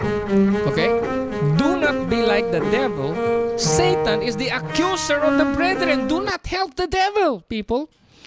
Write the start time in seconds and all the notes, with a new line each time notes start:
0.02 G#3
0.27 G3
0.52 G#3
0.77 A#3
1.05 C4
1.29 G#3
1.56 C#4
1.84 C4
2.08 A#3
2.62 G#3
3.13 A#3
3.64 D#3
4.69 D#4
5.20 C#4
5.74 C4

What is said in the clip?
Okay? Do not be like the devil Satan is the accuser of the brethren. Do not help the devil, people.